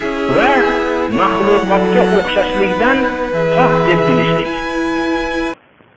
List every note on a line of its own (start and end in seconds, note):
0.00 0.57 C#4
0.00 2.20 E4
0.00 1.10 G#4
0.00 1.10 E5
0.57 1.10 B3
1.10 1.62 A3
1.10 1.66 C#5
1.10 3.33 F#5
1.62 2.18 F#3
1.62 2.23 A4
2.21 3.32 B3
2.21 3.32 D#4
2.21 5.54 B4
3.32 4.42 E3
3.32 4.43 G#4
3.32 4.44 E5
4.42 5.53 E4
4.42 5.54 E4
4.42 5.54 G#5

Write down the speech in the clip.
va maxluqotga o'xshashlikdan pok deb bilishlik.